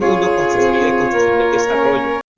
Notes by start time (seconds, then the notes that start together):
0.00 C#4 F4 G#4 C#5
0.57 C4
1.12 A#3 A#4
1.66 C#4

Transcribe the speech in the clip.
mundo, construcción y deconstrucción del desarrollo,